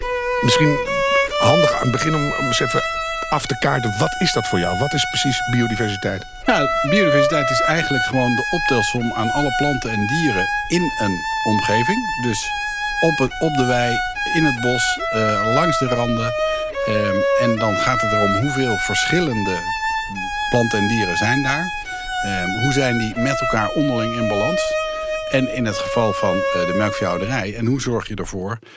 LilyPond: \new Staff \with { instrumentName = "violin" } { \time 4/4 \tempo 4 = 70 b'4 cis''8 d''8 e''2 | fis''2.~ fis''8 e''8 | d''8 e''8 fis''8 gis''4 fis''4 gis''8~ | gis''8 a''2 gis''4 fis''8~ |
fis''8 gis''8 fis''8 e''4 dis''4 cis''8~ | cis''8 e''4 fis''4 a''4 gis''8~ | gis''4. fis''4. e''8 dis''8~ | dis''2 cis''2 | }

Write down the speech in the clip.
Misschien handig aan het begin om, om eens even af te kaarten. Wat is dat voor jou? Wat is precies biodiversiteit? Ja, biodiversiteit is eigenlijk gewoon de optelsom aan alle planten en dieren in een omgeving. Dus op, het, op de wei, in het bos, uh, langs de randen. Um, en dan gaat het erom hoeveel verschillende planten en dieren zijn daar. Um, hoe zijn die met elkaar onderling in balans? En in het geval van uh, de melkveehouderij. En hoe zorg je ervoor